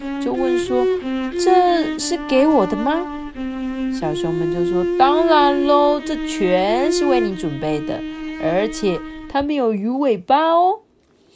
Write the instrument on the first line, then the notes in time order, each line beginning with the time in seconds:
viola
0.00 C#4
0.35 F4
0.65 F#4
1.01 C4
1.32 F4
1.65 D#4
1.98 D4
3.35 C4
4.01 F4
5.98 D#4
6.67 F4
7.31 D#4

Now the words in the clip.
就问说：“这是给我的吗？”小熊们就说：“当然喽，这全是为你准备的，而且它们有鱼尾巴哦。”